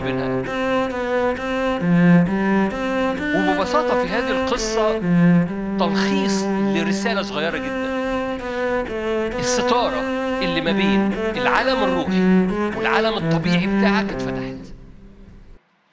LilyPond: \new Staff \with { instrumentName = "cello" } { \time 4/4 \tempo 4 = 132 c4 c'4 b4 c'4 | f4 g4 c'4 d'4 | b4 c'4 a4 f4 | g1~ |
g8 c'2 b4 a8~ | a8 b4 c'2 g8~ | g8 a8 b8 c'4 fis4 gis8 | a4 e8 f8 g4 c4 | }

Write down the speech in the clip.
بينها. وببساطة في هذه القصة تلخيص لرسالة صغيرة جدا. الستارة اللي ما بين العالم الروحي والعالم الطبيعي بتاعك اتفتحت.